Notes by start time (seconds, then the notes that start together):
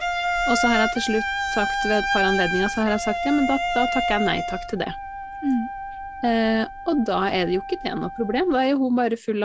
0.00 F5
0.94 G5
2.86 F5
4.74 G5